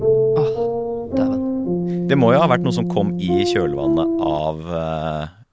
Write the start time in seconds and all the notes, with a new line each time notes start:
0.00 A3
0.55 A#3
1.11 C4
1.65 F3
3.28 F4
3.82 E4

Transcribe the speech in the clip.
Åh, Dæven. Det må jo ha vært noe som kom i kjølvannet av uh,